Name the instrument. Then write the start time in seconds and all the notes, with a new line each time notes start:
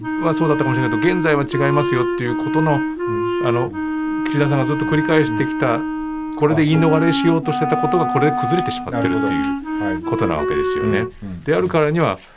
clarinet
0.00 D#4
1.49 F4
2.22 D#4
2.95 F4
3.69 D#4
6.68 C#4
7.40 B3
8.89 C#4
9.61 D#4
10.00 E4
10.35 F#4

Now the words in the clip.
はそうだったかもしれないけど、現在は違いますよっていうことの、あの岸田さんがずっと繰り返してきたこれで言い逃れしようとしてたことがこれで崩れてしまってるっていうことなわけですよね。であるからには